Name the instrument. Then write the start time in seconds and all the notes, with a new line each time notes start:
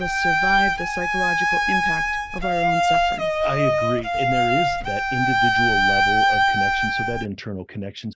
violin
0.00 G5
0.77 G#5
2.41 F5
3.18 D#5
4.03 F5
4.84 G5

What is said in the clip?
us survive the psychological impact of our own suffering. I agree. And there is that individual level of connection. So, that internal connection.